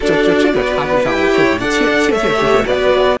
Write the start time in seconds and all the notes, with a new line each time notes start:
0.00 D4 F#4 A4 D5
0.54 B3 B4
1.05 E4 G4 G5
1.32 C#5
1.58 D4 A4 D5 F#5
2.11 A3 C#5 E5
2.36 G4
2.64 B3 F#4 B4 D5